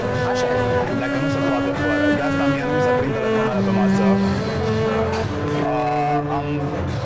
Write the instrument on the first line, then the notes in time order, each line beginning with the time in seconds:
cello
0.00 B3
0.88 C#4
1.77 D4
2.19 C#4
2.59 B3
3.08 A3
3.51 G3
4.38 A3
5.24 D3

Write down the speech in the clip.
Așa e. Dacă nu se poate fără. De asta mie nu mi se prind telefoanele pe masă. Uh, am